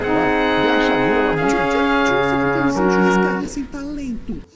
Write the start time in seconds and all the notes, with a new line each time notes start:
0.00 C4 D#4 G#4 F#5
1.36 C#4 F5
2.09 C#3
2.74 F#3 F#4 A#4